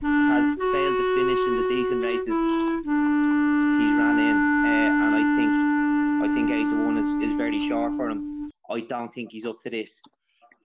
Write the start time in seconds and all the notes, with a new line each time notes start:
0.02 D4
0.56 F#4
2.26 E4
2.83 D4